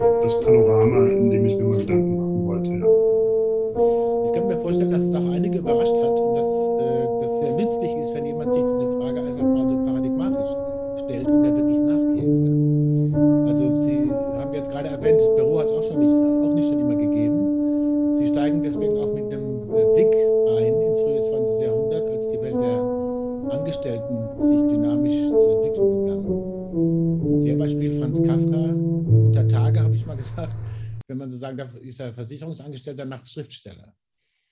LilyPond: \new Staff \with { instrumentName = "tuba" } { \time 4/4 \tempo 4 = 64 ais8 a8 g4 f4 a4 | ais4 f4 ais2~ | ais4 b4 c'4 cis'4 | d'4 d4 d'4 cis'4 |
a4 d'2. | gis4 a2. | b4 cis'4 d'4 a8 g8 | fis8 e8 d4 e4 a,4 | }